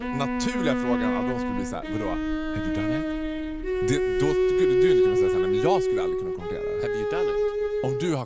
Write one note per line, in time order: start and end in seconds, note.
0.00 1.79 B3
1.83 3.63 D#4
3.63 6.36 F#4
6.39 8.16 G#4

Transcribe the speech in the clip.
naturliga frågan av dem skulle bli så här: vadå, have you done it? Det, då skulle du inte kunna säga såhär, nej men jag skulle aldrig kunna konvertera. Have you done it? Om du har